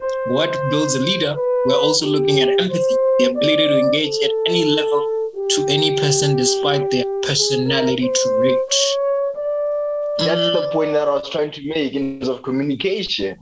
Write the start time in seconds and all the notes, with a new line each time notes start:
0.00 C5
1.34 B4
2.01 G4
2.68 C5
3.34 D5
4.02 A4
5.33 G4
7.35 G#4
7.65 A#4
8.01 C5
8.67 C#5
9.35 D5